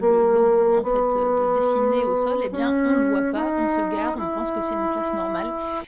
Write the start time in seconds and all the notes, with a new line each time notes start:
0.00 A#3
0.82 B3
2.51 C#4
3.34 D#4
4.18 E4